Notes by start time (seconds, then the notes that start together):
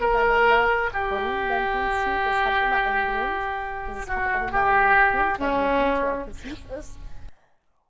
0.00 A#4
0.93 G4
4.06 F#4
4.51 G4
5.38 C#4